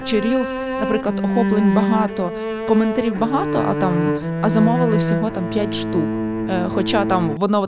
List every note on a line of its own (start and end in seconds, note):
0.00 1.03 C4
1.03 2.08 G3
2.08 3.13 A3
3.18 4.21 D3
4.21 5.26 E3
5.28 7.37 A2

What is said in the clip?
чи рілз, наприклад, охоплень багато, коментарів багато, а там а замовили всього там 5 штук. Е, Хоча там воно